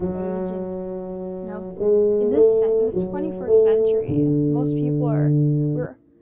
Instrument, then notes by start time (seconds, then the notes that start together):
tuba
0.00 F#3
1.78 G#3
2.32 A3
2.94 F#3
3.46 A3
4.08 D3